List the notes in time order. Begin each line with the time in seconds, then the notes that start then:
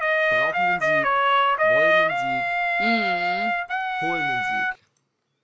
0.00 D#5
0.53 F5
0.80 D#5
1.03 C#5
1.58 D#5
2.08 F5
3.69 F#5